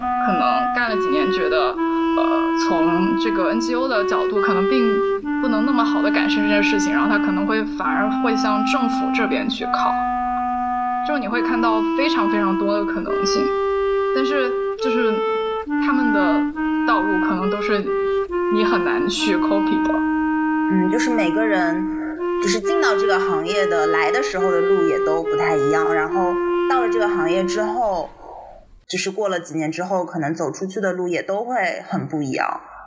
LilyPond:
\new Staff \with { instrumentName = "clarinet" } { \time 4/4 \tempo 4 = 69 b4 fis'4 e'2~ | e'8 fis'8 g'4 d'2~ | d'4 c'2 b4~ | b4 e'2 g'4~ |
g'4 a'4 d'4 dis'4 | gis'8 g'8 f'4 dis'2~ | dis'4. f'8 g'4 gis'4 | g'4 gis'4 f'2 | }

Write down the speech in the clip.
可能干了几年，觉得呃，从这个 NGO 的角度，可能并 不能那么好的改善这件事情，然后他可能会反而会向政府这边去靠。就你会看到非常非常多的可能性。但是，就是他们的道路可能都是 你很难去 copy 的。嗯，就是每个人就是进到这个行业的来的时候的路也都不太一样，然后到了这个行业之后，就是过了几年之后，可能走出去的路也都会很不一样。